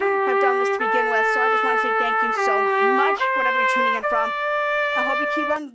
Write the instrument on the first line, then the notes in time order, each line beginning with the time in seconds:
trumpet
0.00 G4
0.79 A4
2.36 G4
3.19 C5
4.02 D5